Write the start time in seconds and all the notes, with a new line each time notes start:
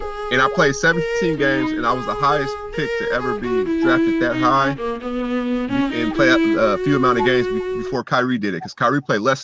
0.00 G#4
0.92 A#4
1.37 D#4
1.85 G#4
2.73 A#4
3.19 G#4
3.44 F#4
3.65 E4
4.30 D#4
4.54 C#4
4.77 A#3
5.01 B3
5.68 C#4
5.89 D#4
6.15 E4
6.59 F#4